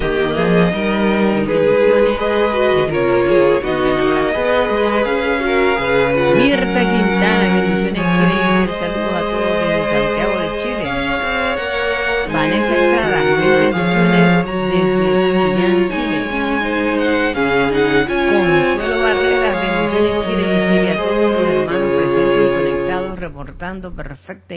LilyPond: <<
  \new Staff \with { instrumentName = "violin" } { \time 4/4 \tempo 4 = 83 dis''2 b'4 dis''4 | cis''4 dis''2 f''4~ | f''8 fis''16 gis''16 fis''2 gis''4 | dis''2. f''4 |
fis''4 gis''4 fis''4 f''4 | ais''2 gis''4. fis''8 | f''8 fis''8 gis''4 fis''4 f''8 dis''8~ | dis''2 cis''2 | }
  \new Staff \with { instrumentName = "violin" } { \time 4/4 g'8 gis'8 ais'4 gis'4 b'4 | ais'8 gis'8 fis'4 b'4. ais'8 | b'4 ais'2 cis''4 | c''2. cis''4~ |
cis''4 c''4 ais'8 c''8 cis''4~ | cis''2. c''4 | gis'4 cis''2.~ | cis''4 c''4 gis'2 | }
  \new Staff \with { instrumentName = "viola" } { \time 4/4 ais4 dis'2 gis'8 fis'8 | f'4 dis'4 gis'4. fis'8 | gis'8 f'8 cis'2 gis'4~ | gis'1 |
ais'4 dis'8 f'8 fis'4 gis'4 | fis'4. f'8 dis'8 cis'8 dis'4 | cis'8 dis'8 f'4 fis'4 gis'4 | ais'4 gis'8 fis'8 f'2 | }
  \new Staff \with { instrumentName = "cello" } { \time 4/4 dis8 f8 g4 gis2 | ais4 b8 ais8 b8 gis8 cis'4 | cis4 fis2 f8 fis8 | gis2. cis'8 c'8 |
ais4 gis4 dis4 f4 | fis2 gis2 | cis4 cis'8 c'8 ais4 gis4 | fis4 gis4 cis2 | }
>>